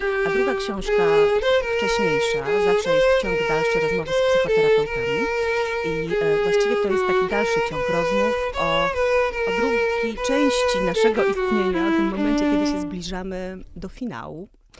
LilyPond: \new Staff \with { instrumentName = "violin" } { \time 4/4 \tempo 4 = 148 g'2 gis'4. c''8 | ais'2 gis'4 c''4 | ais'2 c''4 a'4 | ais'2. gis'4~ |
gis'4 fis'4 ais'4 b'4~ | b'4 cis''4 b'4 ais'4~ | ais'4 b'2 a'8 g'8 | fis'4 e'4 d'2 | }